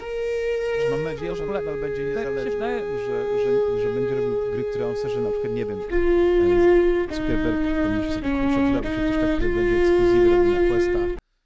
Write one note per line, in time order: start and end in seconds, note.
0.00 1.18 A#4
1.18 5.88 G#4
5.90 7.07 F4
7.09 8.22 D#4
8.22 8.81 C#4
8.83 9.40 D#4
9.40 11.17 F4